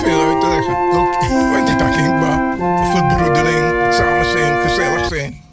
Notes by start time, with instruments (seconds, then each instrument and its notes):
0.00 tuba E4, saxophone G4, trumpet C5, flute A#5
0.62 saxophone F4, tuba F4, flute A5
1.28 tuba C4, saxophone E4, flute G5
2.57 tuba F3, saxophone F4, flute A5
2.88 flute G5
3.17 tuba A#3, trumpet D5, flute F5
4.79 flute G5
4.93 flute G#5